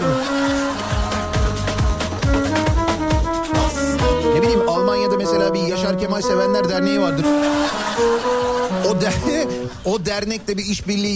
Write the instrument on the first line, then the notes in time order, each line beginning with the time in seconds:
bassoon
0.00 C4
0.24 C#4
0.74 G#3
2.23 C#4
2.49 D#4
2.74 E4
2.98 D#4
3.23 E4
3.47 D#4
3.73 C#4
3.99 B3
4.22 A#3
4.73 B3
5.21 E3
5.70 F#3
6.20 B3
6.71 C#4
7.20 D4
7.72 G#3
7.95 A#3
8.21 B3
8.68 F#3
9.19 B2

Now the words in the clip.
mi? Ne bileyim Almanya'da mesela bir Yaşar Kemal Sevenler Derneği vardır. O der o dernekte bir işbirliği